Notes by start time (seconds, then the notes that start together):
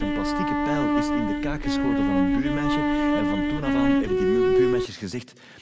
0.00 D4
1.64 C#4
2.43 D4
3.62 C#4
4.05 F#4